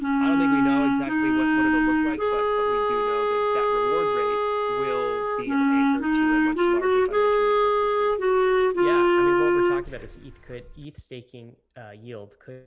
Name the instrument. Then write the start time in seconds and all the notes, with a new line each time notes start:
clarinet
0.00 C#4
1.06 D#4
2.17 G#4
5.45 C#4
5.99 D#4
6.55 F4
6.79 F#4
7.10 G#4
8.18 F#4
8.74 F4